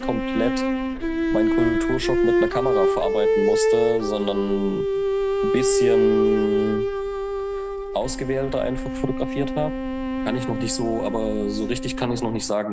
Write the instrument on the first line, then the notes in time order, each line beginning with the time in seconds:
viola
0.00 C4
1.01 E4
2.02 F4
2.51 G4
3.00 A4
3.99 G4
8.03 C4